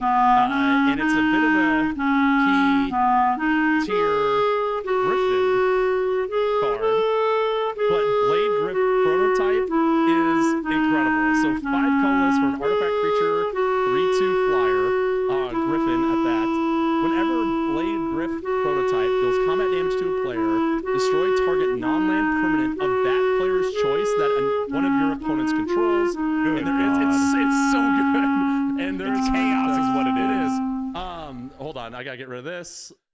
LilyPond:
\new Staff \with { instrumentName = "clarinet" } { \time 4/4 \tempo 4 = 62 b8 cis'8 dis'4 cis'4 b8 dis'8 | gis'4 fis'4. gis'8 a'4 | gis'4 fis'4 e'4 dis'4 | cis'4 gis'4 fis'2 |
e'2. fis'4~ | fis'4 e'8 fis'4 dis'4 fis'8~ | fis'8 gis'4 cis'8 dis'8 f'8 dis'8 cis'8~ | cis'2 c'2 | }